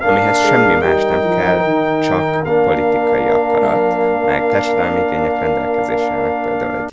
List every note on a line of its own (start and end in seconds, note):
0.00 0.41 A#3
0.00 0.82 D4
0.00 6.90 A#4
0.00 0.81 F5
0.41 0.82 G#3
0.81 1.23 G3
0.81 2.45 D#4
0.81 2.44 G5
1.23 1.63 F3
1.63 2.44 D#3
2.45 6.90 A#3
2.45 6.90 D4
2.45 6.90 F5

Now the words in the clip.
amihez semmi más nem kell, csak politikai akarat Ja, ja. meg társadalmi igények rendelkezésre állnak például egy